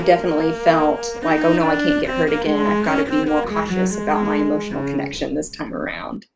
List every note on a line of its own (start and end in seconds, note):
0.00 1.22 A#3
1.22 1.61 D#4
1.61 2.03 D4
2.07 2.28 C4
2.28 2.45 A#3
2.45 2.86 G#3
2.86 3.07 C#4
3.09 3.27 C4
3.27 3.47 A#3
3.48 3.69 G#3
3.69 3.90 F#3
3.90 4.71 G#3
4.71 5.12 C#3